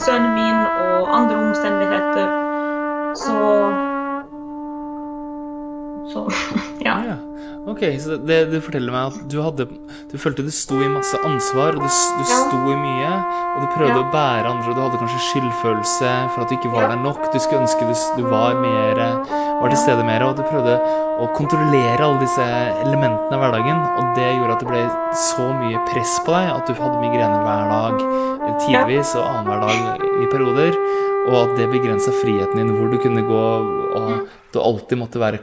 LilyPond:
\new Staff \with { instrumentName = "trombone" } { \time 4/4 \tempo 4 = 56 e'4 d'2 cis'4 | d'1~ | d'2 g'4 f'4~ | f'1 |
dis'4 c'4 d'4 dis'4 | f'4 dis'4 f'4 e'4 | f'8 e'8 d'4 c'8 d'8 e'8 fis'8 | g'1 | }